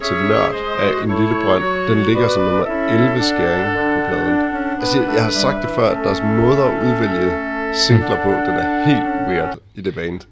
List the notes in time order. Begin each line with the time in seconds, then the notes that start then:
0.00 C#4 G#4 C#5 E5
0.51 G#3 C5 D#5
0.81 F#4
1.06 A3 E4 C#5
1.58 F#3 F#4
2.12 B3 B4 D5
2.63 C#4 E4 A4 E5
3.15 D4 F#5
3.72 D3
4.24 D4
4.51 C#4
4.77 B3 B4
5.06 A3
5.32 G3 E5
5.61 E3
5.83 A3 C#4 A4
7.96 D4 F#5
9.02 C#4
9.30 C#4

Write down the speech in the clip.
til Nørd af En Lille Brønd, den ligger som nummer 11 skæring på pladen? Altså, jeg, jeg har sagt det før, at deres måde at udvælge singler på, den er helt weird i det band.